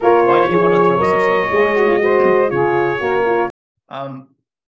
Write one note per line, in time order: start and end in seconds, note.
0.00 0.49 A#3
0.00 0.50 F4
0.00 0.25 A#4
0.00 1.00 C#5
0.25 0.50 C5
0.49 0.99 F3
0.49 0.97 G#4
0.49 2.01 C#5
0.97 1.49 F#3
0.97 1.47 A#4
0.97 2.50 D#5
1.51 2.51 G#3
1.51 1.75 G#4
1.75 1.87 F#4
1.87 1.98 F4
1.98 2.47 F#4
1.98 2.51 C5
2.47 3.00 C#3
2.47 2.97 F4
2.47 3.01 G#4
2.47 3.50 C#5
2.98 3.50 A#3
2.98 3.23 F#4
2.98 3.50 A#4
3.25 3.50 F4